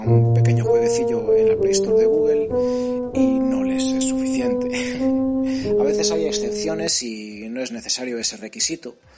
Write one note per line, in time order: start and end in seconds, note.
0.05 0.63 A#2
0.63 1.25 A#3
1.25 1.56 A3
1.59 1.87 G3
1.87 2.49 A3
2.50 3.12 B3
3.14 4.38 C4
4.38 4.99 B3
4.99 5.61 C4
5.63 6.87 G#3